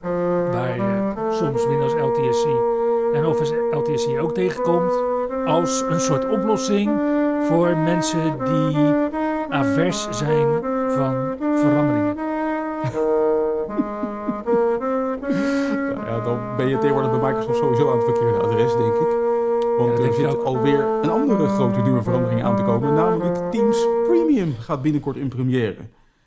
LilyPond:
\new Staff \with { instrumentName = "bassoon" } { \time 4/4 \tempo 4 = 79 f4 g8 a8 ais2~ | ais2 b4 c'4~ | c'4 d'4 dis'4 c'8 d'8 | dis'8 cis'8 gis8 ais8 c'4 d'4 |
dis'4 dis4 gis4 ais8 c'8 | cis'4 gis4 a4 ais4~ | ais2. a4 | g4 f8 g8 a8 f8 ais4 | }